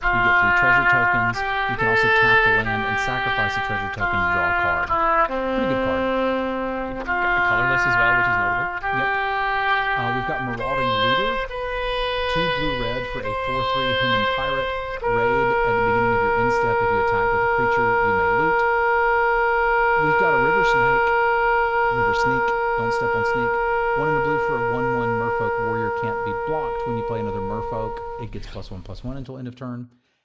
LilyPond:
\new Staff \with { instrumentName = "oboe" } { \time 4/4 \tempo 4 = 68 f'4. g'8 a'4 g'4~ | g'8 f'4 e'8 c'2 | f'2 g'2 | c''4 b'2 c''4~ |
c''4 ais'2.~ | ais'1~ | ais'1~ | ais'1 | }